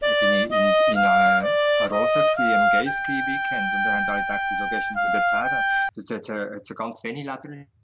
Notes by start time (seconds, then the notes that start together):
0.01 D5
0.49 D#5
0.94 F5
1.42 D5
1.90 D#5
2.36 F5
2.84 G5
4.95 F5
5.42 G5